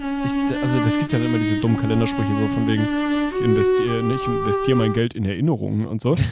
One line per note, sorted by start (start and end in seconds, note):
0.00 0.53 C#4
0.53 1.08 D4
1.09 1.64 D#4
1.66 2.76 C#4
2.76 3.31 D4
3.31 3.86 F#4
3.86 4.97 G4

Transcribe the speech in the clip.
Ich, also das gibt ja dann immer diese dummen Kalendersprüche so von wegen, ich investiere ne, ich investiere mein Geld in Erinnerungen und so.